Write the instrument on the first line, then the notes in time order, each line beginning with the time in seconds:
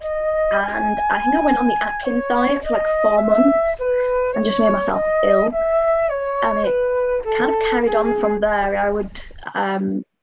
flute
0.00 D#5
0.58 G#5
2.03 C#5
2.62 D#5
3.17 E5
3.78 B4
4.33 C#5
4.91 D#5
5.51 E5
6.09 C#5
6.64 B4
7.24 A4
7.85 G#4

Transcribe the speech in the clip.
and I think I went on the Atkins diet for like four months and just made myself ill. And it kind of carried on from there. I would um,